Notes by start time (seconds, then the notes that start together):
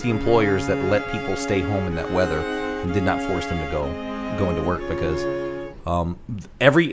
0.00 C#3 C#4 G#4 F5
0.94 C#4
1.91 C4 D#4 F#5
2.86 C#4 F5
3.79 G#3 C4 D#5
4.76 C#3 F4 C#5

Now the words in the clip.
the employers that let people stay home in that weather and did not force them to go go into work because um, every